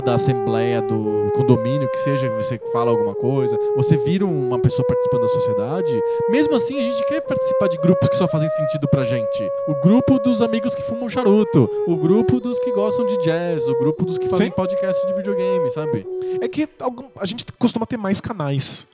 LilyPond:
\new Staff \with { instrumentName = "horn" } { \time 4/4 \tempo 4 = 116 g'2 gis'4 c''4~ | c''4 ais'4 gis'2 | fis'4 b'2 ais'4~ | ais'4 cis''4 c''4 cis''4 |
dis''4 cis''2.~ | cis''4. b'8 ais'8 gis'8 fis'4 | b'2 ais'4 fis'4 | cis''4. b'4 ais'8 fis'4 | }